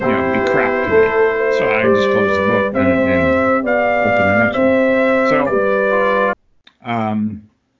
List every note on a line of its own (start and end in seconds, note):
0.00 0.43 C4
0.00 1.82 E4
0.00 0.89 G4
0.00 1.82 C5
0.43 0.88 B3
0.89 1.81 A3
0.89 1.34 A4
1.37 2.26 C5
1.82 2.73 G3
1.82 5.90 G4
1.82 2.73 D5
2.26 2.71 B4
2.73 3.63 C4
2.73 3.63 C5
2.73 3.64 E5
3.63 4.54 B3
3.63 4.53 D5
3.63 4.53 F5
4.53 5.46 C4
4.53 5.44 C5
4.53 5.44 E5
5.45 6.33 G3
5.45 6.33 B4
5.45 6.33 D5
5.90 6.33 F4